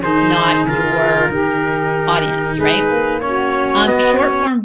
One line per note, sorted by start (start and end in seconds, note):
0.00 0.64 D#3
0.00 0.68 D#4
0.00 1.28 G#4
0.00 0.66 C5
0.64 1.28 C#3
0.64 1.29 F4
0.64 2.58 A#4
1.29 2.57 D#3
1.29 3.21 D#4
1.29 2.55 G4
2.55 2.90 G#3
2.55 3.19 G#4
2.55 3.20 B4
2.90 3.85 A#3
3.20 3.85 C#4
3.20 4.47 F#4
3.20 3.84 C#5
3.85 4.16 B3
3.85 4.47 B3
3.85 4.18 D#5
4.18 4.47 C#4
4.18 4.47 C#5